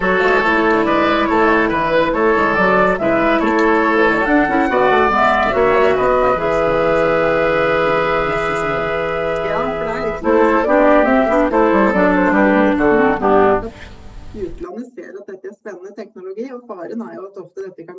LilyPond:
<<
  \new Staff \with { instrumentName = "flute" } { \time 4/4 \tempo 4 = 141 cis''2 d''4 cis''4 | b'4 cis''4 d''4 e''4 | cis''2 fis''2 | e''2 dis''4 e''4~ |
e''1~ | e''1 | c''4 d''4 e''4 c''4 | d''8 c''8 b'4 a'4 g'4 | }
  \new Staff \with { instrumentName = "oboe" } { \time 4/4 a'2 b'4 a'4 | b'4 a'2 b'4 | a'2. d''4~ | d''4 cis''4 b'2~ |
b'1~ | b'1 | a'4 g'2 a'4~ | a'4 g'4 fis'4 d'4 | }
  \new Staff \with { instrumentName = "clarinet" } { \time 4/4 fis'4 e'2.~ | e'2 fis'4 e'4~ | e'2 d'8 e'8 fis'4 | b4 fis'2 gis'4~ |
gis'1~ | gis'1 | e'4 d'4 c'8 d'8 e'4 | d'2~ d'8 c'8 b4 | }
  \new Staff \with { instrumentName = "bassoon" } { \time 4/4 fis8 gis8 a4 gis4 a4 | e4 a8 gis8 fis4 gis4 | a2 d'8 cis'8 b8 a8 | gis4 ais4 b4 e4~ |
e1~ | e1 | a4 b4 c'8 b8 a8 g8 | fis4 g4 d4 g,4 | }
>>